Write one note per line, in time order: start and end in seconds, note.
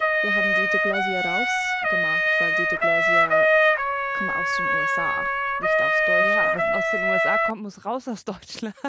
0.00 0.93 D#5
0.93 1.84 F#5
1.84 2.77 D#5
2.80 3.27 E5
3.29 3.76 D#5
3.77 5.62 C#5
5.62 6.55 D#5
6.57 7.50 E5